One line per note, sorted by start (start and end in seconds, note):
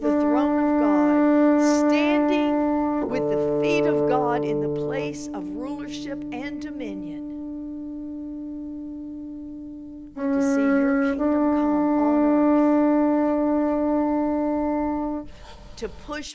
0.00 3.05 D4
3.07 5.09 D3
5.09 10.14 D4
10.14 11.16 C#4
11.17 15.24 D4